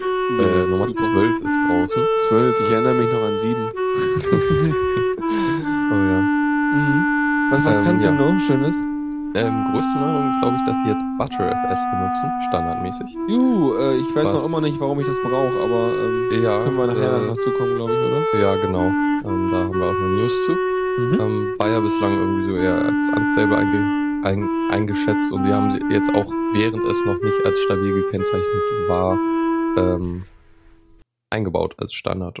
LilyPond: \new Staff \with { instrumentName = "clarinet" } { \time 4/4 \tempo 4 = 64 fis'4 e'8 d'8 a'2 | fis'8 g'8 fis'8 e'8 d'2~ | d'2 c'2 | b2 e'2 |
fis'2~ fis'8 g'8 a'4 | d'8 e'8 fis'2 e'4 | d'2 e'8 d'8 c'8 d'8 | e'8 f'8 g'4 gis'4 e'4 | }